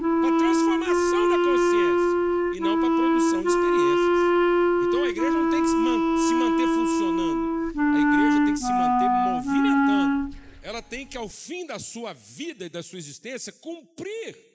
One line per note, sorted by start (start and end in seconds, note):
0.00 0.84 E4
0.84 2.56 F4
2.58 3.42 E4
3.42 5.14 F4
5.14 7.71 E4
7.74 8.59 D4
8.59 9.42 B3
9.42 10.28 C#4